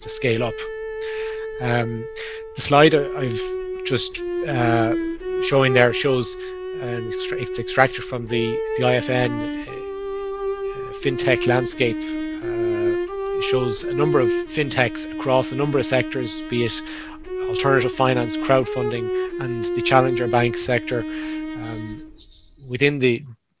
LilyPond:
\new Staff \with { instrumentName = "viola" } { \time 4/4 \tempo 4 = 87 a'1 | fis'2 f'8 e'4 fis'8 | g'8 fis'16 g'16 fis'2. | a'4 d'4 g'2 |
f'4 dis'4 f'4 g'4 | f'4 dis'2.~ | dis'4 fis'4 dis'4 gis'8 fis'8 | f'2 dis'2 | }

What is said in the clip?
to scale up. Um, the slide I've just uh, showing there shows and it's extracted from the, the IFN uh, uh, fintech landscape uh, shows a number of fintechs across a number of sectors, be it alternative finance, crowdfunding, and the challenger bank sector. Um, within the